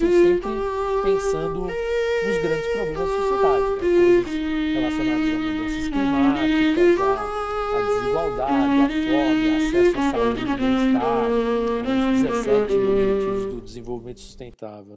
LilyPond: \new Staff \with { instrumentName = "viola" } { \time 4/4 \tempo 4 = 142 f'4 g'2. | ais'2. g'4~ | g'4 f'4 dis'2~ | dis'2 cis'4 dis'4 |
f'8 g'8 gis'2. | cis'4 dis'2 f'8 cis'8 | ais8 dis'16 cis'16 c'4 ais2 | c'4 ais8 gis8 g2 | }